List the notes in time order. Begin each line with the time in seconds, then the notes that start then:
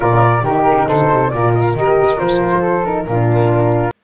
0.00 A#2 F4 A#4 D5
0.42 D#3 D#4 G4 A#4
0.87 D3 A4 C5
1.11 C3
1.30 A#2 F4 A#4 D5
1.53 D#5
1.61 F5
1.74 D#3 G4 D#5
2.16 F3 F4 C5
2.60 A4
2.85 D#4 A#4
3.06 A#2 D4 F4